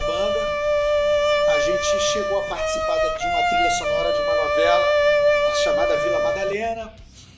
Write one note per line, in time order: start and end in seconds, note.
0.00 2.55 D5
2.55 3.19 D#5
3.19 3.83 F5
3.83 6.53 D5